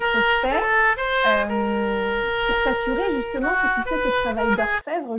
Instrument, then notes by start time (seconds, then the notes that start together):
oboe
0.00 A#4
0.50 A4
0.96 C5
1.48 A#4
3.41 F#4
3.85 B4
4.37 A#4
4.57 G#4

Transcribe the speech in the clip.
prospects euh, pour t'assurer justement que tu fais ce travail d'orfèvre